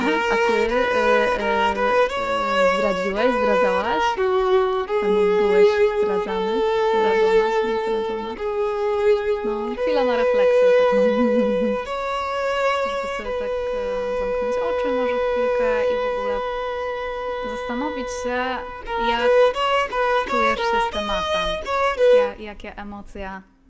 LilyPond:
\new Staff \with { instrumentName = "violin" } { \time 4/4 \tempo 4 = 86 ais'4 b'4 ais'8 b'8 cis''4~ | cis''8 b'4 ais'8 fis'4 gis'4~ | gis'4 a'2. | gis'2 b'2~ |
b'4 cis''2 b'4~ | b'1~ | b'2. ais'8 b'8 | cis''8 b'8 cis''8 ais'8 dis''4 cis''8 b'8 | }